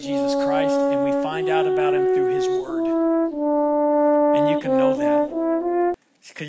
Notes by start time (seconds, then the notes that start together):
0.00 C#4
1.31 F#4
2.67 E4
3.31 D4
4.62 C4
4.95 D4
5.31 E4
5.61 F4